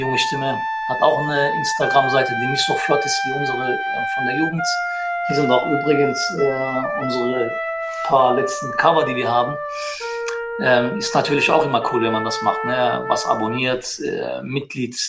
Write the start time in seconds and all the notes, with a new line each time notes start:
0.00 A5
1.81 G5
4.57 F5
6.37 E5
6.83 D5
7.00 E5
8.18 D5
10.00 A#4
11.81 A4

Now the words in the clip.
junge Stimme hat auch eine Instagram-Seite, die nicht so flott ist wie unsere äh, von der Jugend. Hier sind auch übrigens äh, unsere paar letzten Cover, die wir haben. Ähm, ist natürlich auch immer cool, wenn man das macht, ne? was abonniert, äh, Mitglied